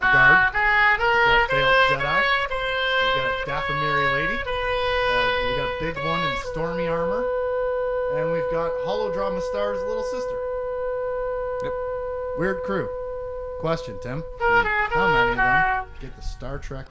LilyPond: \new Staff \with { instrumentName = "oboe" } { \time 4/4 \tempo 4 = 121 fis'4 gis'4 ais'4 c''4 | cis''4 c''2 cis''4~ | cis''4 b'2. | cis''4 b'2.~ |
b'1~ | b'1~ | b'1~ | b'4 ais'8 gis'8 ais'4 fis'4 | }